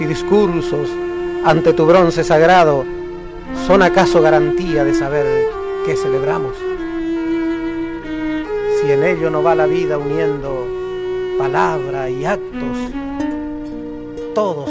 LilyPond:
\new Staff \with { instrumentName = "viola" } { \time 4/4 \tempo 4 = 144 f'1~ | f'1~ | f'16 c'4 f'2 e'8.~ | e'16 a'4 g'2~ g'8 fis'16~ |
fis'16 e'2. dis'8.~ | dis'16 gis'4.~ gis'16 fis'2 | gis'4 fis'2.~ | fis'2 b4 cis'4 | }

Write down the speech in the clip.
y discursos ante tu bronce sagrado son acaso garantía de saber qué celebramos. Si en ello no va la vida uniendo palabra y actos, todos